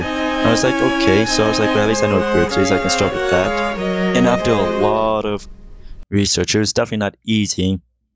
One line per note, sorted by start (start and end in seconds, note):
0.00 0.62 C4
0.00 0.63 D#4
0.00 0.63 D#5
0.00 2.18 G#5
0.62 1.25 C#4
0.62 1.25 E4
0.62 1.25 C#5
1.26 1.87 C4
1.26 1.88 D#4
1.26 1.88 D#5
1.87 2.49 G#3
1.87 3.11 G#4
1.87 2.49 C5
2.18 2.49 F#5
2.49 2.81 C#4
2.49 4.36 C#5
2.49 3.12 F5
2.85 3.13 C4
3.11 3.44 A#3
3.11 3.42 F#4
3.11 3.43 F#5
3.42 3.76 G#3
3.42 3.73 G#4
3.42 3.74 F5
3.76 4.39 F#3
3.76 4.38 A#4
3.76 5.03 D#5
4.36 5.03 G#3
4.36 4.70 G#4
4.36 4.99 C5
4.70 5.01 F#4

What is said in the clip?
And I was like, okay, so I was like, well, at least I know the birthdays. I can start with that. And after a lot of research, it was definitely not easy.